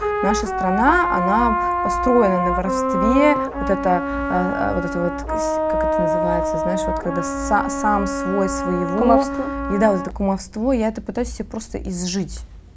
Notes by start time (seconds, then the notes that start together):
0.00 G#4
0.45 F#4
0.85 F4
2.63 C4
3.52 C#4
5.27 D#4
7.04 C#4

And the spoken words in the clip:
Наша страна, она построена на воровстве, вот это, а, а, вот это вот, как это называется, знаешь, вот когда са, сам свой своего. Кумовство. И да, вот это кумовство, я это пытаюсь себе просто изжить.